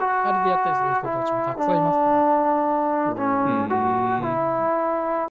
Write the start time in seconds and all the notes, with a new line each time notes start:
0.00 F#4
1.04 E4
1.57 D4
3.17 C#4
3.69 F#4
4.22 E4